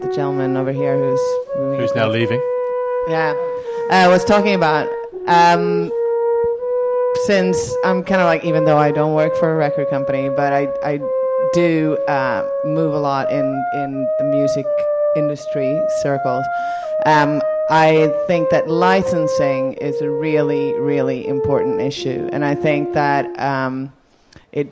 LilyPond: \new Staff \with { instrumentName = "horn" } { \time 4/4 \tempo 4 = 82 fis'4 b'4 cis''4 b'4~ | b'4 ais'2 fis'8 gis'8 | ais'4 b'4 ais'8 b'8 cis''8 c''8 | ais'8 c''8 cis''2 c''4 |
cis''2 dis''8 f''8 dis''4 | d''4 dis''4 f''4 dis''4~ | dis''8 d''8 c''8 ais'8 c''4 ais'4~ | ais'4 a'4 f'2 | }